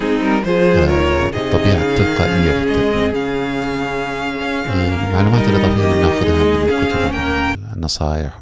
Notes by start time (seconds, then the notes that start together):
0.00 G#3 C4 D#4 G#4
0.21 G3 A#4
0.44 F3 F4 G#4 C5
0.87 D#3 A#4 C#5
1.12 C#3
1.32 C3 D#4 G#4 D#5
1.77 C#3 F5
2.01 D#3
2.25 F3 C#4
2.45 C#3
2.67 G#3 D#5
2.92 C4
3.12 C#3 C#4 F5
4.41 C#4
4.68 C4
4.88 A#3 A#4
5.11 G#3
5.32 G3 D#4 D#5
5.76 D#3 A#3 G4
5.99 D#4
6.20 G#3 G#4
6.68 C#4 F5
6.90 C4
7.11 A#3 A#4 G5